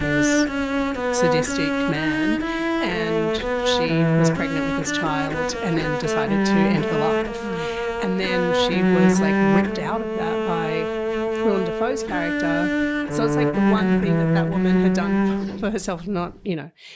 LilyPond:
\new Staff \with { instrumentName = "cello" } { \time 4/4 \tempo 4 = 124 d'4 cis'4 b4 cis'4 | dis'4 e'4 a4 b4 | e4 cis'4 d'8 cis'8 b8 ais8 | b8 a8 g4 a4 ais4~ |
ais4 b4 fis4 g4 | a1~ | a4 d'2 d4 | g8 fis8 e4 fis4 g4 | }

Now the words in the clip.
He was sadistic man, and she was pregnant with his child, and then decided to end her life. And then she was like ripped out of that by Willem Dafoe's character. So it's like the one thing that that woman had done for herself, not you know,